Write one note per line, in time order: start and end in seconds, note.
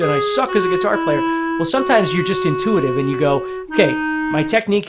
0.00 0.42 G#4
0.45 0.88 F#4
0.89 1.72 E4
1.72 3.66 F#4
3.68 4.54 D#4